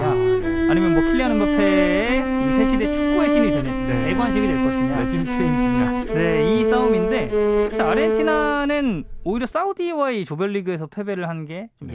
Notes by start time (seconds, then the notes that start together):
0.00 F#4
0.42 E4
1.23 D4
2.05 C4
2.82 D4
3.66 C4
5.25 B3
6.08 A3
7.29 G#3
7.71 A3